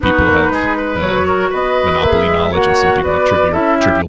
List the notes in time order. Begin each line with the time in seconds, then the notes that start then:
0.00 B3 D#4 F#4 B4
0.25 A#3
0.50 G#3 G#4
0.77 B4
0.99 F#3 F#4 C#5
1.26 A#4
1.49 B3 B4 D#5
1.99 A#3 G#4 E5
2.26 G#3
2.50 A#3 F#4 C#5 F#5
3.01 B3 B4 D5
3.50 C#4 E4 A4 E5
3.79 G4